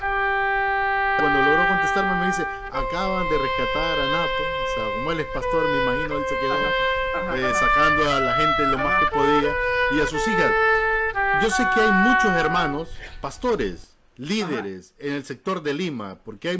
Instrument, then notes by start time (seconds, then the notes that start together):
oboe
0.00 G4
2.73 C5
5.41 B4
6.09 C5
7.41 D5
8.09 E5
8.77 D5
9.11 A4
9.43 B4
10.13 A4
11.14 G4
11.49 F#4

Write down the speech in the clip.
cuando logró contestarme me dice, acaban de rescatar a Napo, o sea, como él es pastor, me imagino, él se quedó eh, sacando a la gente lo más que podía y a sus hijas. Yo sé que hay muchos hermanos, pastores, líderes en el sector de Lima, porque hay